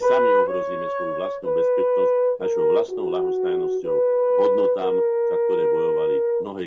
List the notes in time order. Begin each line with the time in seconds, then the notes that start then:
0.00 B4
0.46 C#5
1.43 B4
2.40 A#4
2.88 F#4
3.84 B4
4.80 A#4